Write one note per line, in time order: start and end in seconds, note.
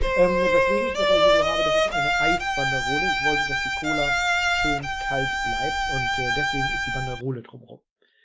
0.01 0.94 C5
0.94 1.42 D5
1.42 1.90 D#5
1.91 2.39 F5
2.39 3.83 G5
3.83 4.79 F5
4.82 7.21 G5